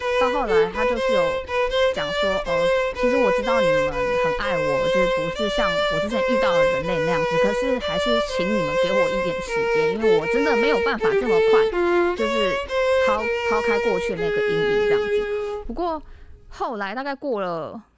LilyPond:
\new Staff \with { instrumentName = "violin" } { \time 4/4 \tempo 4 = 123 b'4 a'8 b'8 c''4 b'8 c''8 | d''4 c''4 b'4 c''4 | b'4 c''2 d''4~ | d''8 c''4. b'2 |
d''4 c''2~ c''8 ais'8~ | ais'8 a'8 ais'4. a'16 g'16 a'4 | f'4 cis''4 c''4 ais'4~ | ais'4 gis'2. | }